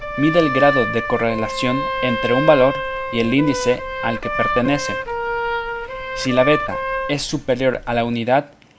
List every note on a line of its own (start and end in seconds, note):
0.00 1.26 D5
1.27 3.36 C5
3.36 3.77 B4
3.77 4.19 C5
4.22 4.63 D5
4.63 5.05 C5
5.06 5.88 A#4
5.88 6.28 C5
6.28 6.70 D5
6.70 7.12 C5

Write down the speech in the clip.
mide el grado de correlación entre un valor y el índice al que pertenece. Si la beta es superior a la unidad,